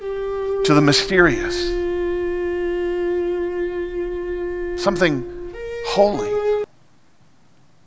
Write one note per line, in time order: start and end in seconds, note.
0.00 1.10 G4
1.10 5.54 F4
5.54 6.09 A#4
6.13 6.64 G#4